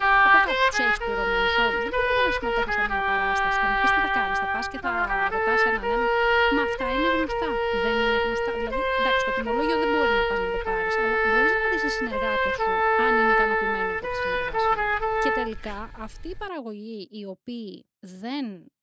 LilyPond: \new Staff \with { instrumentName = "oboe" } { \time 4/4 \tempo 4 = 124 g'4 c''8 gis'8 ais'2 | b'4 ais'8 gis'8 g'2~ | g'2 f'8 g'8 a'4 | ais'2 c''4 ais'4~ |
ais'2 c''4. ais'8~ | ais'2 a'2~ | a'4 c''4 a'2~ | a'4 b'4 a'8 gis'8 a'4 | }